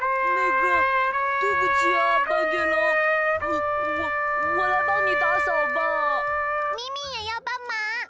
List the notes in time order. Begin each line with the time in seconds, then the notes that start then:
0.00 C5
1.12 C#5
2.26 D#5
3.41 D5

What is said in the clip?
那个，对不起啊，斑点龙，我我我来帮你打扫吧。咪咪也要帮忙，